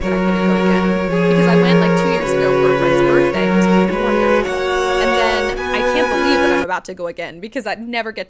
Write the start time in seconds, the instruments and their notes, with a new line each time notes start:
0.00 cello F#3, viola F#4, violin A#4 C#5
1.07 cello F3, violin G#4, viola G#4
1.66 violin A#4
2.21 cello C#3, viola F#4, violin B4
2.78 viola F4
3.32 cello F#3, viola F#4, violin A#4
3.90 cello G#3, violin B4
4.43 cello A#3, violin C#5 F#5
5.56 cello B3, violin B4 G#5
6.11 cello C#4, viola F4